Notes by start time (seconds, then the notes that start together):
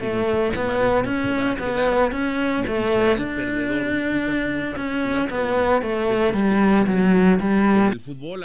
0.00 A3
0.55 B3
1.04 C#4
1.59 B3
2.11 C#4
2.67 A3
3.17 D4
4.76 C#4
5.30 B3
5.81 A3
6.33 G3
6.86 F#3
7.39 G3